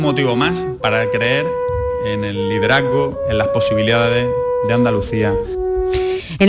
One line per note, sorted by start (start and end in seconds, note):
0.00 0.78 F#4
0.80 2.34 B4
2.34 2.71 A#4
2.71 3.10 B4
3.12 3.89 C#5
3.89 5.06 B4
5.06 5.45 A#4
5.45 6.20 F#4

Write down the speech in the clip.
motivo más para creer en el liderazgo, en las posibilidades de Andalucía en